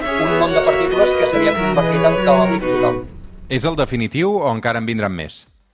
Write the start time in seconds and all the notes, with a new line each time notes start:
0.00 C#4 C#5 E5
0.06 G#4
0.27 B3
0.47 A#3 F#4 F#5
0.66 E5
0.90 B3 B4 D#5
1.11 A#3
1.31 G#3 E4 E5
1.54 F#3 F#4 A#4
1.73 E3 G#4 B4 D#5
1.95 C#5
2.16 F#3 F#4
2.41 A#4
2.49 E4
2.60 B2 D#4 F#4 B4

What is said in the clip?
un món de partícules que s'havia convertit en caòtic totalment. És el definitiu o encara en vindran més?